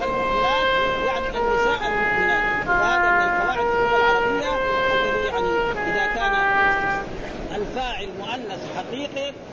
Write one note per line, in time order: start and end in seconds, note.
0.00 1.32 C5
1.33 1.77 A#4
1.79 2.66 G#4
2.66 3.54 F4
3.55 4.43 A#4
4.43 5.31 C5
5.31 5.74 A#4
5.74 6.18 G#4
6.19 7.07 G4